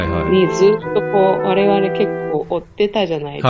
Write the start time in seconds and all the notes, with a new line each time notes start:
0.00 E3 G3 G4 C5
0.44 A3
0.81 D#3 B3 F#4 B4
1.38 A4
1.59 E3 E4 G4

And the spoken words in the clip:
に、ずっとこう、我々結構追ってたじゃないですか。